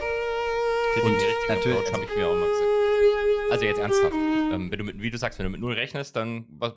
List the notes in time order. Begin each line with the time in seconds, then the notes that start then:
0.00 A#4
2.08 G#4
3.87 G4
4.11 D#4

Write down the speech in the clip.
Finde ich einen richtigen Approach, also, habe ich mir auch mal gesagt. Also jetzt ernsthaft. Ähm, wenn du mit, wie du sagst, wenn du mit null rechnest, dann